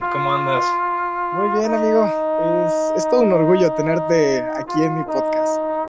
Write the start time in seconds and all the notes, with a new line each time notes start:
0.01 F4
1.63 D#4
4.67 F4
5.07 D#4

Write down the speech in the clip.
¿Cómo andas? Muy bien, amigo. Es, es todo un orgullo tenerte aquí en mi podcast.